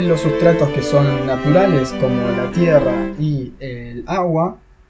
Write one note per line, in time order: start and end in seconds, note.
0.00 0.62 A3
0.00 0.66 E4
0.00 0.96 A4
0.00 0.65 C5
0.66 1.28 B3
0.66 1.29 D4
0.66 1.28 D5
0.98 2.22 G4
1.28 1.89 C4
1.28 1.87 C4
1.28 1.91 E5
1.87 2.52 G3
1.87 2.49 B3
1.87 2.53 D5
2.22 2.51 F4
2.51 2.83 A3
2.51 2.82 C4
2.51 3.14 E4
2.51 3.17 C5
2.82 3.14 G3
2.82 3.13 E4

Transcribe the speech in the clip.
los sustratos que son naturales como la tierra y el agua